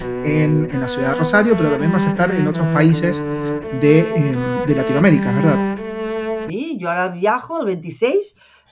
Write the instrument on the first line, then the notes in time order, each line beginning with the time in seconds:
cello
0.00 B2
0.73 B3
1.44 A3
1.79 G3
2.19 F#3
2.52 E3
2.91 D3
3.62 A3
4.34 B3
4.68 A3
5.05 G3
5.77 A3